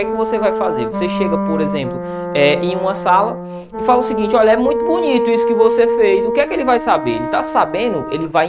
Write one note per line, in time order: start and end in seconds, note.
0.00 0.91 A3
0.91 1.80 G3
1.80 3.65 F3
3.71 4.62 A3
4.62 6.43 A#3
6.43 8.28 D#4